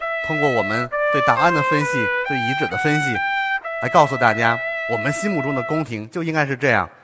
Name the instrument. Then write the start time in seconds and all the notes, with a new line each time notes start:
trumpet
0.00 E5
0.91 D5
1.36 C5
1.80 B4
2.25 G5
2.70 F#5
3.14 G5
3.63 E5